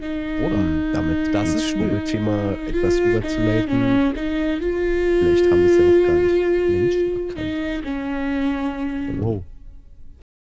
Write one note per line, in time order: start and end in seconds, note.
0.00 2.73 D#4
2.73 3.19 F4
3.23 3.67 D#4
3.67 4.13 C#4
4.15 4.60 D#4
4.60 7.36 F4
7.36 7.82 D#4
7.83 9.22 C#4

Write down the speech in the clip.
Oder? Um damit das ins Schwurbelthema etwas überzuleiten, Vielleicht haben es ja auch gar nicht Menschen erkannt. Wow.